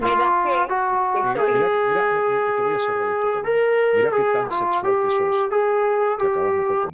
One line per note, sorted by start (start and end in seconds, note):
0.01 0.68 F4
0.68 1.37 F#4
1.37 3.44 G#4
3.44 4.12 A#4
4.12 4.46 G#4
4.50 4.83 F4
4.83 5.50 G4
5.50 6.18 G#4
6.18 6.87 G4